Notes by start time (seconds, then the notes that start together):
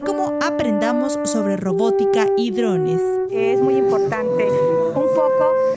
0.00 D4
1.66 G4
2.46 F#4
3.29 G4
4.13 B4
4.93 C5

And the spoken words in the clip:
como aprendamos sobre robótica y drones. Es muy importante un poco